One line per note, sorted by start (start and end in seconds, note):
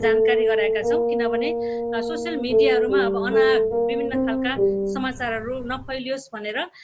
0.00 0.82 A3
0.82 2.48 A#3
2.50 2.88 A3
2.88 3.30 G3
3.30 3.70 A3
3.70 4.12 A#3
4.12 4.53 C4
4.56 4.98 G3